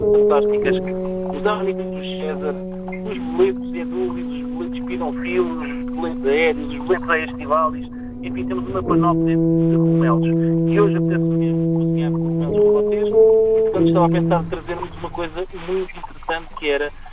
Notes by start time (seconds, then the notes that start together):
0.00 G#3
0.63 F#3
3.12 B3
8.88 E3
12.49 G#3
13.11 A3
13.76 E3